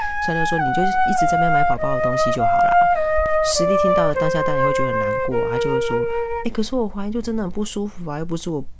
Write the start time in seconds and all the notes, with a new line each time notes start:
0.00 G#5
0.59 F#5
1.17 F5
1.78 D#5
2.37 F5
2.95 D#5
3.55 D5
4.14 C5
5.31 A#4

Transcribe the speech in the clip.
所以就说你就一直在那边买宝宝的东西就好啦。实力听到了当下当然也会觉得很难过，他就会说：哎，可是我怀孕就真的很不舒服啊，又不是我。”